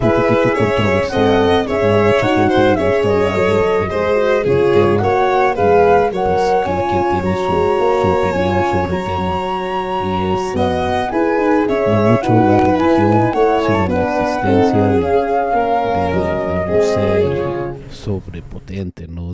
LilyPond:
<<
  \new Staff \with { instrumentName = "flute" } { \time 4/4 \tempo 4 = 108 e''2 fis''4 e''4 | fis''4 e''8 dis''2~ dis''8 | cis''4 fis''4 f''4 fis''4 | gis''4 ais''2 gis''4 |
ais''2. fis''4 | gis''4 e''4 fis''4 gis''4 | fis''8 gis''16 a''16 fis''2 f''4~ | f''4 dis''2 cis''4 | }
  \new Staff \with { instrumentName = "violin" } { \time 4/4 b'4 cis''4 dis''4 cis''4~ | cis''8 c''8 cis''2 c''4 | gis'4 cis''4 b'4 cis''4~ | cis''1~ |
cis''2. dis''4 | b'4 cis''4 b'2 | cis''4 b'4 a'8 gis'4. | ais'2 gis'2 | }
  \new Staff \with { instrumentName = "horn" } { \time 4/4 gis'2 a'4 gis'4 | fis'4 gis'4 a'4 gis'8 fis'8 | f'4 fis'4 gis'4 ais'4 | f'4 fis'2 f'4 |
fis'1 | gis'2 fis'4 e'8 dis'8 | e'4 d'4 dis'4 cis'4~ | cis'2 c'4 f'4 | }
  \new Staff \with { instrumentName = "tuba" } { \time 4/4 e'4 cis'4 c'4 cis'4 | dis'4 cis'4 fis4 gis4 | cis4 ais4 gis4 fis4 | cis'4 fis8 gis8 ais4 cis'4 |
fis2. b4 | e'8 dis'8 cis'4 dis'4 e'4 | a4 b4 c'4 cis'4 | ais4 fis4 gis4 cis4 | }
>>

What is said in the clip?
Un poquito controversial. No mucha gente le gusta hablar de, del, tema y pues cada quien tiene su, su opinión sobre el tema. Y es uh, no mucho la religión, sino la existencia de, de, un ser sobrepotente, ¿no?